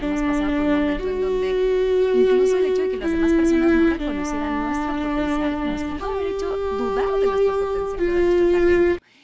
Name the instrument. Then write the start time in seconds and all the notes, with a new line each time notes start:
viola
0.00 D4
0.99 F#4
3.02 E4
3.98 D4
5.99 G4
7.98 F4